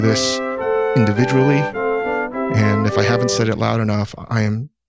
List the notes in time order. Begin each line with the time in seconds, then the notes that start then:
0.00 C4 G4 C5 E5
0.56 A3 A4 F#5
1.13 G3 D4 B4 G5
1.72 A3 C4 A4 F5
2.03 B3 D4
2.30 C4 E4 G4 E5
2.60 F4 A4
2.85 G3 G4 D5
2.92 B4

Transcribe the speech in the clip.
this individually. And if I haven't said it loud enough, I am